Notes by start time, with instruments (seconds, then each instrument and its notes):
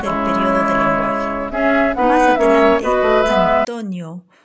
0.00 bassoon C#3, clarinet G#3, oboe E4, flute C#5
1.50 bassoon C#4, clarinet C#4, oboe G#4, flute E5
1.94 bassoon B3, clarinet D#4, oboe B4, flute F#5
2.35 bassoon A#3, clarinet C#4, oboe C#5, flute E5
2.82 bassoon B3, clarinet F#4, oboe B4, flute D#5
3.02 bassoon A3
3.22 bassoon G#3, clarinet B3, flute E5